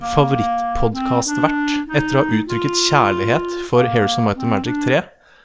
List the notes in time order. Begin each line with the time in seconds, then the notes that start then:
0.01 A#3
0.93 C4
1.25 D4
1.86 D#4
2.46 F4
3.71 A#3
4.35 C4
4.63 D4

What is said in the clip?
favorittpodkastvert etter å ha uttrykket kjærlighet for Hairs of Might and Magic 3.